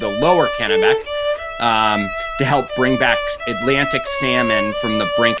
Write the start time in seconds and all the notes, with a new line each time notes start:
0.00 D5
0.67 A4
1.05 D5
1.37 E5
2.69 D5
3.39 E5
4.05 C#5
4.72 D5